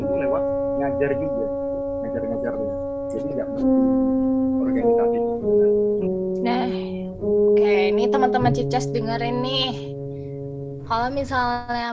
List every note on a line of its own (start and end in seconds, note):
0.00 3.60 C#4
3.61 4.80 C4
4.80 5.40 A#3
5.41 5.99 G#3
5.99 7.19 F#3
7.21 8.41 G#3
8.41 10.81 C#3